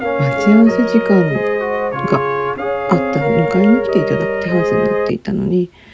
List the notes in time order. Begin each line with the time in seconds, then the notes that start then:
0.00 A#3 C#4 C#5 F5
0.35 G#3
0.65 F#3 A#4 D#5
1.29 G#3 G#4 C5
1.60 F#4
1.91 C#3 F4 G#4 C#5
2.55 C#4 G#4 C#5 F5
2.90 C4
3.20 A#3 A#4
3.54 G#3
3.84 G3 D#5
4.47 G#3 G#4 C5